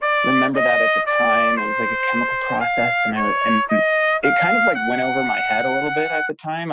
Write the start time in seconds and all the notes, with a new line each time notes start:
0.01 D5
0.54 D#5
1.06 D5
1.56 C5
2.60 F5
3.15 C#5
3.68 D#5
4.22 F5
4.74 F#5